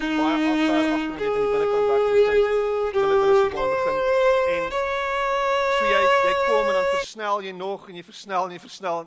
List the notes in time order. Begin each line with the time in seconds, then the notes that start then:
0.00 D#4
1.18 G#4
2.93 G4
3.56 C5
4.71 C#5